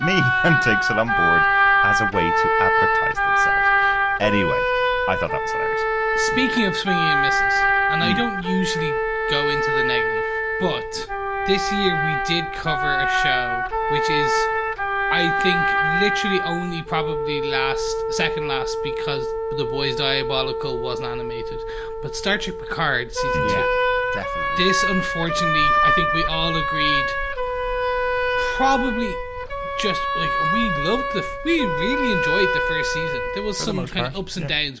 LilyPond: \new Staff \with { instrumentName = "oboe" } { \time 4/4 \tempo 4 = 57 fis'4 g'4 a'4 g'4 | b'4 a'4. g'4. | a'2~ a'8 g'4. | fis'4 a'4 g'2 |
a'1~ | a'2 b'4 cis''4 | d''4 cis''4 b'2 | cis''2 b'2 | }